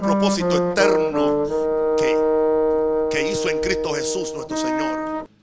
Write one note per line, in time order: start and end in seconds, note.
0.00 0.38 G3
0.38 0.76 F3
0.76 1.11 D#3
1.11 1.48 D3
1.48 4.48 D#3
4.49 5.24 D#4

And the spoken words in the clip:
propósito eterno que, que hizo en Cristo Jesús nuestro Señor.